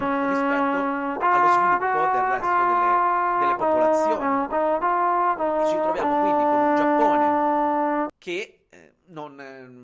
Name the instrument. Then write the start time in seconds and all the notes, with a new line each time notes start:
trombone
0.00 C#4
1.21 F4
1.80 F#4
2.41 F4
3.59 D#4
4.19 C#4
4.51 D#4
4.81 F4
5.37 D#4
6.01 D4